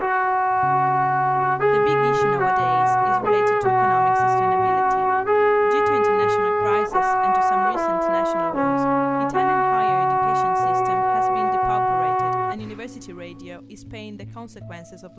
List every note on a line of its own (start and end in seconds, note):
0.00 1.60 F#4
1.60 2.39 G#4
2.39 3.20 F#4
3.25 3.64 G#4
3.64 5.26 F#4
5.26 6.88 G#4
6.93 7.74 F#4
7.75 8.53 E4
8.53 9.33 C#4
9.33 12.57 F#4